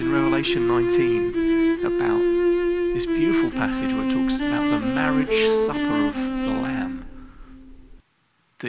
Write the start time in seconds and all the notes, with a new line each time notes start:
0.00 E4
0.45 F4
1.34 E4
1.77 F4
3.07 E4
3.52 C4
4.39 D4
4.81 C4
5.27 A3
5.72 D4
6.13 C4